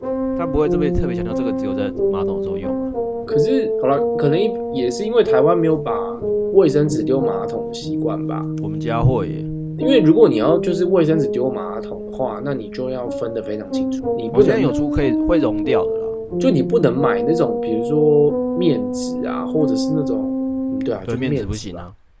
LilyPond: \new Staff \with { instrumentName = "tuba" } { \time 4/4 \tempo 4 = 92 c'4 f4 c'4 g4 | c'8 ais8 a4 ais2 | a4 ais8 gis8 g8 dis8 ais4 | dis2. dis'4 |
g4 gis2. | cis'4 c'8 ais8 c'8 d'8 dis'4 | a4 f4 ais2 | b2 c'2 | }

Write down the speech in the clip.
它不会这边特别强调这个只有在马桶的时候用啊。可是好了，可能一也是因为台湾没有把卫生纸丢马桶的习惯吧。我们家会耶，因为如果你要就是卫生纸丢马桶的话，那你就要分得非常清楚，你不能现在有出可以会溶掉的啦。就你不能买那种比如说面纸啊，或者是那种嗯对啊，对，就面纸不，行啊，